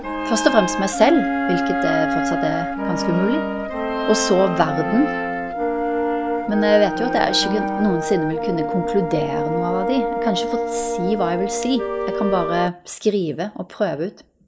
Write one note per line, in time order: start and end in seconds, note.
0.00 0.93 G#3
0.00 0.92 D#4
0.00 0.95 C5
0.00 0.91 G#5
0.91 3.68 C#4
0.91 2.76 C#4
0.91 2.76 F5
0.98 2.77 G#4
2.76 3.68 G3
2.76 3.69 A#4
2.76 4.62 D#5
3.68 4.60 A3
3.68 5.53 C4
3.68 4.61 C5
4.60 5.53 F3
4.60 5.53 A4
4.60 6.49 F5
5.53 6.45 A#3
5.53 6.47 D4
5.53 12.68 A#4
6.45 6.91 D#3
6.45 8.34 D#4
6.45 8.34 G5
6.94 7.39 F3
7.39 7.84 G3
7.84 8.30 D#3
8.30 12.68 A#3
8.30 11.76 D4
8.30 11.78 F5
11.76 12.68 G4
11.76 12.68 D5